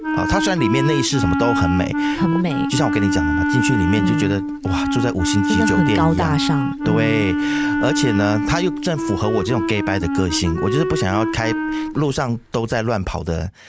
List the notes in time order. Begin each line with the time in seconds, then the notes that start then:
0.00 D#4
0.53 E4
1.08 C#4
1.89 D4
2.15 E4
2.45 C#4
2.69 D4
4.60 C#4
5.14 D4
6.22 C#4
6.76 D4
8.93 E4
9.20 F#4
9.45 E4
9.72 D#4
9.99 C#4
10.26 D#4
10.42 E4
10.53 F#4
11.07 E4
11.38 D#4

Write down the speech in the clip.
啊，它虽然里面内饰什么都很美，很美，就像我跟你讲的嘛，进去里面就觉得、嗯、哇，住在五星级酒店一样，高大上。对，而且呢，它又正符合我这种 gay 掰的个性，我就是不想要开 路上都在乱跑的